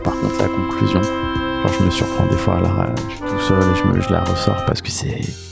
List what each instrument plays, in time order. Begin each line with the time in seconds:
0.00 bassoon C4, clarinet E4, oboe C5, flute G5
3.16 bassoon B3, clarinet D4, oboe D5
3.94 clarinet C4, bassoon C4, oboe D#5